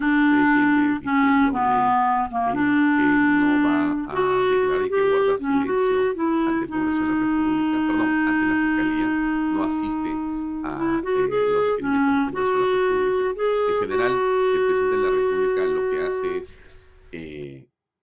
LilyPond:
\new Staff \with { instrumentName = "clarinet" } { \time 4/4 \tempo 4 = 117 d'2 cis'4 b4~ | b8 ais8 d'2. | fis'4. g'4 cis'8 fis'4 | e'4 dis'2.~ |
dis'1~ | dis'4 e'8 fis'8 gis'4 cis'4 | fis'2 gis'4 fis'4~ | fis'1 | }